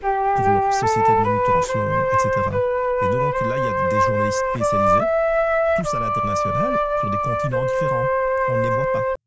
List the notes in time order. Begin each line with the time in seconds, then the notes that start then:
0.02 G4
0.82 A4
1.23 B4
1.67 C5
2.51 B4
3.32 C5
4.59 D5
4.99 E5
5.83 D5
7.51 C5